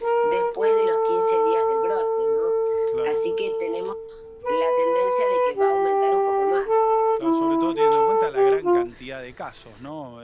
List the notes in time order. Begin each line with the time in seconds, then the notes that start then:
0.00 A#4
0.54 A4
4.42 B4
5.53 G4
6.64 A4
7.19 E4
7.74 A4
8.31 G4
8.60 F4